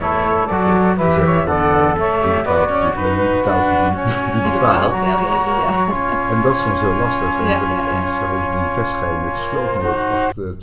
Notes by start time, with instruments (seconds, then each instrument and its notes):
0.00 cello A3, trombone E4, saxophone A4, flute C#5
0.47 cello F#3, trombone F#4, flute D5
0.96 cello E3, trombone G4, saxophone B4, flute E5
1.24 saxophone C#5
1.46 cello D3, trombone A4, saxophone D5, flute F#5
1.97 cello A3, saxophone C#5, flute E5
2.21 trombone G4
2.44 cello B3, trombone F#4, saxophone B4, flute D5
2.69 cello C#4, saxophone C#5
2.94 cello D#4, saxophone B4, flute B4
3.44 cello D4, flute F#5
3.93 cello C#4, saxophone C#5, flute G#5
4.43 trombone F4
4.90 cello F#3, trombone F#4, flute A#5
5.19 cello G#3
5.42 cello A#3
5.66 cello F#3
5.89 cello C#4, trombone F4, flute G#5
9.35 cello A#3
9.61 saxophone C5
9.80 cello D#4, trombone F#4, flute F#5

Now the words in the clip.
het, het gezegde van eh, die bepaalt, die, nee wie betaalt, die, die, die, die bepaalt. bepaalt. Ja, die, ja. En dat is soms heel lastig. En, Ja, dat- ja, en zeg ook die vechtscheiding, het sloopt me ook echt, het